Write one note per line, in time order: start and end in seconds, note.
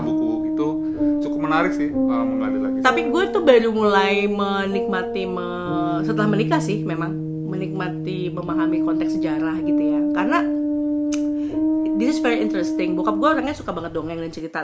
0.00 0.94 D#4
0.96 1.90 D4
1.93 2.85 C4
2.85 3.78 A#3
3.78 4.70 G#3
4.70 5.64 A#3
5.66 8.46 D#3
8.46 9.61 D#4
9.61 11.49 D4
11.52 13.40 D#4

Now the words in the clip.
buku itu cukup menarik sih eh, menggali lagi. tapi gue tuh baru mulai menikmati me- setelah menikah sih memang menikmati memahami konteks sejarah gitu ya. Karena this is very interesting. Bokap gue orangnya suka banget dongeng dan cerita